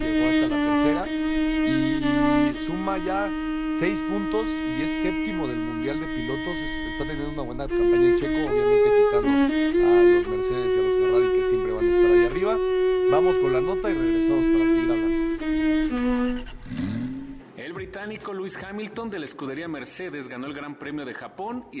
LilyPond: \new Staff \with { instrumentName = "viola" } { \time 4/4 \tempo 4 = 117 dis'4 d'4 dis'2 | d'4 dis'2.~ | dis'1~ | dis'2. f'4 |
dis'8 gis'4. cis'8 dis'8 f'4 | fis'2. f'4 | fis'2. e'4~ | e'2 dis'4 b4 | }